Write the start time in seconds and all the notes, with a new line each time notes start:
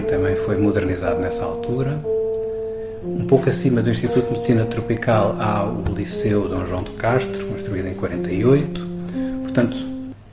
0.00 A3
1.03 A#3
2.02 A3
3.01 F3
4.05 A#3
5.08 F3
6.09 G#3
7.08 G3
8.13 F3
9.12 C4